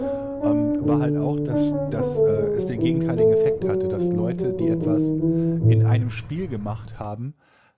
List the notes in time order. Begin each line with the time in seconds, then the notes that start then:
0.00 C#4
0.40 D4
0.82 D3
1.51 D4
1.71 C#4
1.96 B3
2.15 A3
2.35 G#3
2.56 F#3
2.78 E3
3.16 A3
3.61 F#3
3.97 F3
4.37 F#3
4.59 E3
4.81 D#3
5.19 E3
5.61 A2